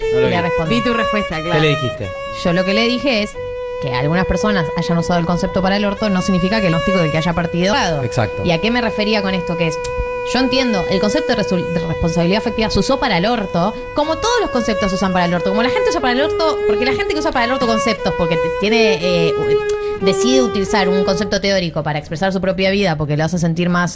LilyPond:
\new Staff \with { instrumentName = "violin" } { \time 4/4 \tempo 4 = 90 a'8 b'8 cis''4 dis''4 cis''4~ | cis''4 b'2.~ | b'4 cis''2 b'4~ | b'1~ |
b'1~ | b'4 cis''2 b'4 | gis'2 cis''4 b'4 | a'8 gis'4. g'4 gis'4 | }